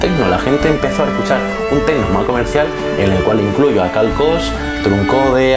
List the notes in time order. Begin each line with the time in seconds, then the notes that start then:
0.00 B3 D4 D5 G5
0.37 A3 F#5
0.78 G3 B4 E5
1.49 A4 C#5
1.57 A3
1.94 G4
2.28 D3 F#4 A4 D5
3.79 A3 C#4 E5
4.57 D4 F#5
4.93 G#4